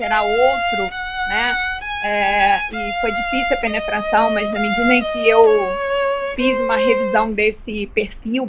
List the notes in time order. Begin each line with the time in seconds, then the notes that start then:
0.00 F5
0.90 F#5
1.81 G#5
2.72 F5
3.66 D#5
4.55 F5
5.00 D#5
5.45 C#5
6.38 C5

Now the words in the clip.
era outro, né? É, e foi difícil a penetração, mas na medida em que eu fiz uma revisão desse perfil